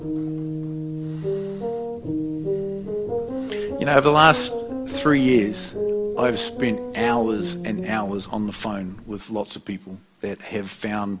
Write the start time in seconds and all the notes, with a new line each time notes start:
0.00 D#3
1.22 G3
1.60 A#3
2.04 D#3
2.43 G3
2.86 G#3
3.08 A#3
3.28 C4
3.48 G#3
3.69 C#4
4.29 B3
4.49 A#3
4.69 C4
4.91 C#4
5.30 F#3
5.74 G#3
6.15 A#3
6.55 B3
6.97 A#3
7.37 F3
7.76 F#3